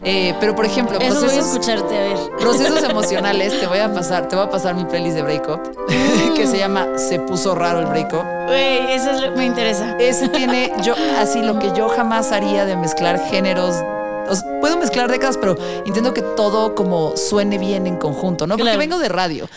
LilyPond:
<<
  \new Staff \with { instrumentName = "flute" } { \time 4/4 \tempo 4 = 104 g'2 a'4 ais'4 | c''8 ais'8 a'4 g'2~ | g'2 d''4 e''4~ | e''4 f''4 gis''4 g''4 |
gis''2~ gis''8 g''8 f''4 | g''4 gis''4 g''4 gis''4~ | gis''4 f''4 dis''4 cis''4 | c''4 ais'4 gis'2 | }
  \new Staff \with { instrumentName = "horn" } { \time 4/4 d'4. e'8 f'2 | g'4 f'2 e'8 d'8 | e'2 g'2~ | g'4 gis'8 ais'8 c''2~ |
c''2. cis''4~ | cis''4 c''4 ais'4 c''4~ | c''4 gis'2~ gis'8 ais'8~ | ais'8 gis'4 g'8 dis'2 | }
  \new Staff \with { instrumentName = "horn" } { \time 4/4 ais2 c'4 d'4 | c'1~ | c'2 d'4 c'4~ | c'2 f'4. e'8 |
f'2. gis'4 | ais'4 dis'2.~ | dis'4 cis'4 dis'4 f'8 dis'8~ | dis'2 c'2 | }
  \new Staff \with { instrumentName = "bassoon" } { \time 4/4 g,4 g4 f4 e8 d8 | e4 f4 c'2 | c4 c'4 b4 c'4~ | c'4 gis8 g8 f4 c'4 |
f2 f'8 dis'8 cis'4 | c'8 ais8 c'8 d'8 dis'8 cis'8 c'4 | gis4 cis'4 c'4 f8 g8 | gis4 dis4 gis,2 | }
>>